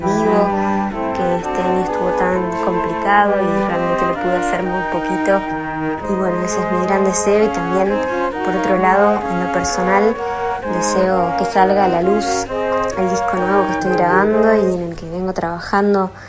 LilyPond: <<
  \new Staff \with { instrumentName = "flute" } { \time 4/4 \tempo 4 = 130 b'2 a'2 | b'4 c''2 d''4 | dis''4 f''4 g''2~ | g''4 dis''2. |
f''8 fis''8 gis''4 fis''8 f''8 fis''4 | f''2 fis''4 gis''8. fis''16 | f''4 fis''4 f''4 dis''4 | f''4 g''2 dis''4 | }
  \new Staff \with { instrumentName = "flute" } { \time 4/4 g'2 e'8 g'8 fis'4 | gis'4 a'2 b'4 | c''4 ais'2.~ | ais'4 c''2. |
cis''4 c''4 ais'8 cis''4 c''8 | cis''2. c''4 | ais'2 gis'8 ais'8 c''4 | cis''2 c''8 ais'8 c''4 | }
  \new Staff \with { instrumentName = "saxophone" } { \time 4/4 e'4 d'4 c'4 d'4~ | d'4 e'2 g'4~ | g'4 f'4 dis'2~ | dis'2 gis'2~ |
gis'4 dis'8 f'8 fis'8 ais'8 gis'4~ | gis'2 ais'4 dis'4 | cis'4 dis'4 f'8 fis'8 gis'4 | ais'2 gis'8 g'8 gis'4 | }
  \new Staff \with { instrumentName = "cello" } { \time 4/4 e8 fis8 g4 a8 b8 c'4 | b4 a2 g4 | c'4 d'4 dis'2 | dis4 gis2. |
cis'4 c'8 cis'8 dis'4 gis4 | cis'4 b4 ais4 gis4 | ais4. c'8 cis'4 c'4 | ais4 dis'4 dis4 gis4 | }
>>